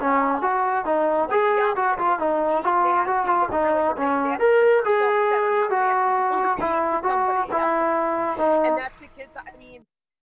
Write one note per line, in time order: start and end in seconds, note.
0.00 0.41 C#4
0.41 0.85 F#4
0.85 1.29 D#4
1.30 1.74 G#4
1.75 1.98 F#4
1.98 2.19 F4
2.19 2.63 D#4
2.63 3.06 F4
3.06 3.26 F#4
3.26 3.49 F4
3.51 3.95 D#4
3.96 4.39 C#4
4.39 4.83 A#4
4.84 5.70 G#4
5.70 6.58 F#4
6.60 7.03 E4
7.03 7.47 F#4
7.51 8.37 E4
8.37 8.81 D#4